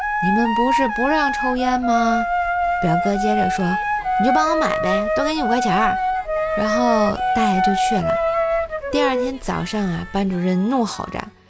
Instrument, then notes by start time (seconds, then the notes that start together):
flute
0.00 G#5
0.44 A#5
0.88 G#5
1.57 F#5
1.81 F5
3.12 F#5
3.58 G#5
4.02 F#5
4.43 D#5
5.35 F#5
6.24 D#5
7.13 F#5
8.00 E5
8.68 D#5
8.80 C#5
8.91 B4